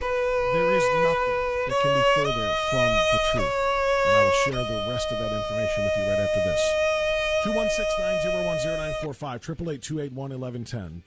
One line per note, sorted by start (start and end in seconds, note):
0.01 1.69 B4
1.69 2.24 C#5
2.24 3.38 D#5
3.38 4.51 C#5
4.53 9.06 D#5